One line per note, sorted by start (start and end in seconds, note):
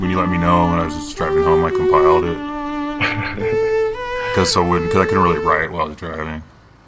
0.02 1.15 D4
1.16 1.68 G4
1.68 2.23 F#4
2.23 3.36 D4
3.39 3.94 A4
3.94 4.50 B4
4.50 5.63 A4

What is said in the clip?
When you let me know when I was just driving home, I compiled it because so wouldn't because I couldn't really write while I was driving.